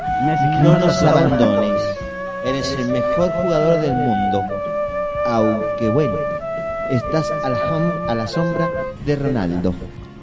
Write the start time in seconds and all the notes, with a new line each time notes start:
0.00 F#5
0.61 E5
1.29 D5
1.94 C#5
2.88 D5
3.19 E5
3.84 F#5
4.48 D5
6.39 E5
7.01 D5
8.32 C5